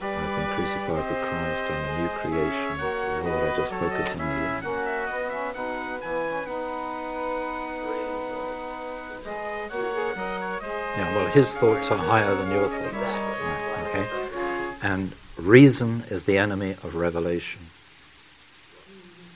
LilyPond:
<<
  \new Staff \with { instrumentName = "trumpet" } { \time 4/4 \tempo 4 = 130 d''2 dis''2~ | dis''4 e''4 fis''4 dis''4 | cis''8 dis''8 e''4 fis''8 e''8 dis''8 e''8 | fis''4 gis''4 fis''2~ |
fis''1 | dis''4 fis''2 dis''4~ | dis''4 f''4 fis''4 f''8 dis''8 | e''8 dis''2~ dis''8 cis''4 | }
  \new Staff \with { instrumentName = "oboe" } { \time 4/4 b'2 c''2~ | c''4 cis''2 b'4 | a'4 gis'4 fis'2 | b'1~ |
b'1~ | b'4 cis''4 dis''8 cis''8 c''4~ | c''4 cis''2~ cis''8. c''16 | cis''2 c''4 gis'4 | }
  \new Staff \with { instrumentName = "saxophone" } { \time 4/4 g'1 | gis'2 fis'2~ | fis'4 e'4 cis'4 b8 cis'8 | dis'4 b8 cis'8 dis'2~ |
dis'1 | gis'4 fis'8 gis'8 ais'4 gis'4~ | gis'2 ais'4 gis'4 | ais'4 gis'4. fis'8 f'4 | }
  \new Staff \with { instrumentName = "bassoon" } { \time 4/4 g2 c'2 | gis4 cis'4 ais4 b4 | fis4 cis'4 ais4 b4 | b,4 e4 b2~ |
b1 | gis4 ais4 fis4 gis4~ | gis4 cis'4 ais8 c'8 cis'4 | g4 gis2 cis4 | }
>>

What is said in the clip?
I've been crucified with Christ. I'm a new creation. Lord, I just focus on you now. Yeah, well, his thoughts are higher than your thoughts. Exactly. Right, okay. And reason is the enemy of revelation.